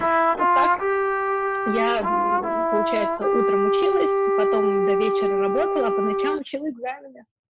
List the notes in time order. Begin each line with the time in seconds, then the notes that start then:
0.00 E4
0.38 F4
0.79 G4
2.03 F4
2.43 E4
3.21 G4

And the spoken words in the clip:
Вот так я, получается, утром училась, потом до вечера работала, а по ночам учила экзамены.